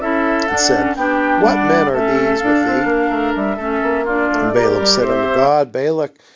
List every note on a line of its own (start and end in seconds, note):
0.00 0.48 C#4
0.00 0.48 E4
0.00 0.96 A4
0.00 0.47 E5
0.47 0.72 D4
0.47 0.96 D4
0.47 0.95 F#5
0.72 0.96 C#4
0.95 1.41 B3
0.95 1.92 D4
0.95 1.44 G4
0.95 1.41 G5
1.41 1.88 G3
1.41 1.92 D5
1.41 1.89 F#5
1.92 2.40 A3
1.92 2.40 C#4
1.92 2.87 A4
1.92 2.38 E5
2.38 3.58 D4
2.38 2.66 D4
2.38 3.33 F5
2.66 2.84 C4
2.84 3.08 A#3
2.84 3.56 A#4
3.10 3.34 A3
3.35 3.57 G3
3.35 4.06 E5
3.56 3.81 A3
3.56 4.06 C#4
3.56 4.04 A4
3.82 4.30 A#3
4.04 4.52 D4
4.04 4.51 F4
4.04 5.02 D5
4.32 4.56 A3
4.52 4.78 A#3
4.52 5.47 G4
4.52 5.00 A#4
4.78 5.01 G3
5.00 5.48 C4
5.00 5.48 C5
5.00 5.48 E5